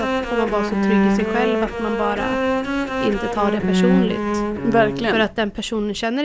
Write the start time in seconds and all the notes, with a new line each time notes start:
0.00 C4
0.23 A#3
0.49 G#3
0.71 G3
1.20 A3
1.68 A#3
2.17 C4
2.65 C#4
2.88 C4
3.13 A#3
3.35 G#3
3.62 F#3
4.08 G#3
4.57 C#3